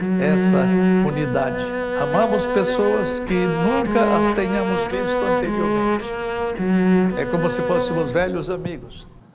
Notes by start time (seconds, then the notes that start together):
0.00 F#3
1.09 B3
3.30 A#3
3.85 G#3
4.36 A#3
4.90 B3
5.46 G#3
6.00 A#3
6.58 F#3
7.10 B3